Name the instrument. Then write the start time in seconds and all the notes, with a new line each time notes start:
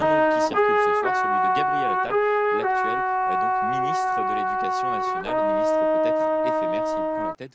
trombone
0.00 D#4
0.54 G#4
1.04 F#4
2.10 G#4
2.62 F#4
5.27 D#4